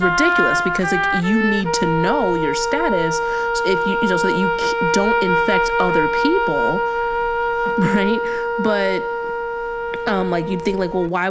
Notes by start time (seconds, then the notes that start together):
0.00 F4
0.81 G4
1.22 A4
1.64 A#4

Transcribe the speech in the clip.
ridiculous because like you need to know your status if you you know so that you don't infect other people right? But um like you'd think like well why